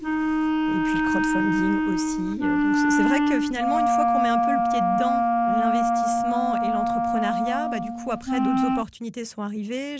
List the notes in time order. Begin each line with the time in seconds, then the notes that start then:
0.00 D#4
2.37 D4
3.52 A#3
8.24 C4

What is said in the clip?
Et puis le crowdfunding aussi. Donc c'est vrai que finalement, une fois qu'on met un peu le pied dedans, l'investissement et l'entrepreneuriat, bah, du coup, après, d'autres opportunités sont arrivées.